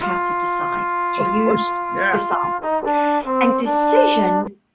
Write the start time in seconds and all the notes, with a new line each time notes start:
0.00 F4
2.62 D#4
2.85 D4
3.24 C4
3.64 D4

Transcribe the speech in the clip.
how to decide, to of use yeah. decide. And decision